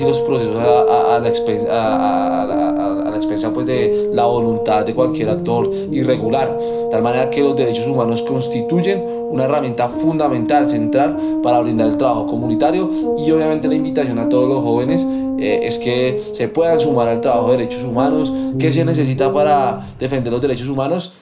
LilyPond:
\new Staff \with { instrumentName = "tuba" } { \time 4/4 \tempo 4 = 97 ais4 a4 ais4 c'4 | d'4 dis'4 gis4 ais4 | dis8 f8 g8 dis8 ais2~ | ais1 |
dis'4 d'4 dis'4 d'4 | dis'4 ais4 c'4 d'4 | c'4 ais4 gis4 ais4 | b4 c'4 c4 g4 | }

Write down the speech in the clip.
y los procesos a, a, la, expensa, a, a, la expensa pues de la voluntad de cualquier actor irregular. Tal manera que los derechos humanos constituyen una herramienta fundamental, central, para brindar el trabajo comunitario y obviamente la invitación a todos los jóvenes eh, es que se puedan sumar al trabajo de derechos humanos. ¿Qué se necesita para defender los derechos humanos?